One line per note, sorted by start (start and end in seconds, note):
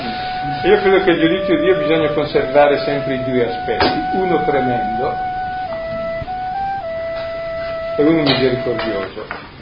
0.00 1.13 F#5
1.16 2.29 D5
2.30 3.43 E5
3.43 5.67 F#5
5.67 6.23 E5
6.25 6.53 F#5
6.53 6.81 G5
6.81 9.07 E5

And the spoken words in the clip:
io credo che il giudizio di Dio bisogna conservare sempre i due aspetti, uno tremendo e uno misericordioso.